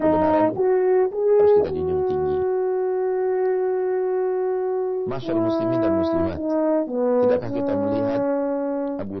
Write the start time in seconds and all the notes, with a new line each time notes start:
0.00 D#4
0.55 F#4
1.11 G#4
1.67 F#4
5.22 E4
6.34 D#4
6.87 B3
7.42 C#4